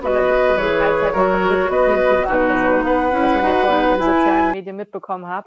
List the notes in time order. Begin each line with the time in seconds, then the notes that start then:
0.00 B3 F#4 B4 D#5
0.56 E3 G#4 C#5
1.13 F#3 F#4 A#4
1.68 B3 B4 D#5
2.26 B2 D#4 F#4 B4
2.82 B3 B4 F#5
3.11 C#4 E4
3.41 D#4 F#4
3.67 B3 D#4
3.98 E4 G#5